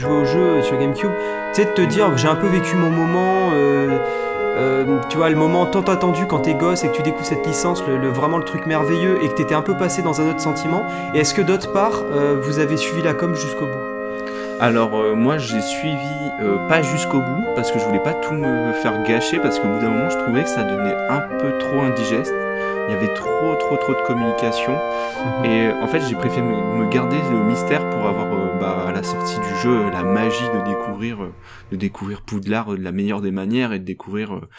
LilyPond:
<<
  \new Staff \with { instrumentName = "trumpet" } { \time 4/4 \tempo 4 = 62 gis'4 b'4. cis''8 dis''4 | f''4 fis''4 f''2 | dis''2 f''2 | dis''1 |
f''2. g''4 | f''4 g''8 f''8 dis''4 d''8 dis''8 | f''4 g''2 f''4~ | f''2 c''4 d''4 | }
  \new Staff \with { instrumentName = "horn" } { \time 4/4 dis'4 gis'4. ais'8 b'4~ | b'4 ais'4 gis'4 ais'4~ | ais'4 gis'2.~ | gis'1~ |
gis'2 ais'4. a'8 | b'8 c''8 d''4 c''4 ais'4 | c''4 d''4 c''8 g'8 a'4~ | a'2. ais'4 | }
  \new Staff \with { instrumentName = "trombone" } { \time 4/4 b4 dis'4 e'4 fis'4 | gis'4 cis'8 dis'8 f'8 dis'8 cis'4~ | cis'4 c'4 cis'2 | c'1 |
cis'4 c'4 d'4 dis'4 | gis'4 g'2. | f'2 e'4 c'4~ | c'2 f'2 | }
  \new Staff \with { instrumentName = "tuba" } { \time 4/4 gis2 e4 b4 | ais8 gis8 ais8 c'8 cis'8 c'8 ais8 gis8 | fis4 gis4 cis8 dis8 f8 cis8 | gis1 |
cis'4 f4 ais4 dis'4 | d'8 c'8 b8 g8 c'4 g4 | a4 ais4 c'4 f4~ | f2. ais4 | }
>>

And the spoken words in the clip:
jouer au jeu sur GameCube tu sais de te mm. dire j'ai un peu vécu mon moment tu vois le moment tant attendu quand t'es gosse et que tu découvres cette licence le, vraiment le truc merveilleux et que t'étais un peu passé dans un autre sentiment et est-ce que d'autre part vous avez suivi la com jusqu'au bout? Alors euh, moi j'ai suivi euh, pas jusqu'au bout parce que je voulais pas tout me faire gâcher parce qu'au bout d'un moment je trouvais que ça devenait un peu trop indigeste. Il y avait trop trop trop de communication Mhm. et en fait j'ai préféré me- garder le mystère pour avoir euh, bah, à la sortie du jeu la magie de découvrir euh, de découvrir Poudlard euh, de la meilleure des manières et de découvrir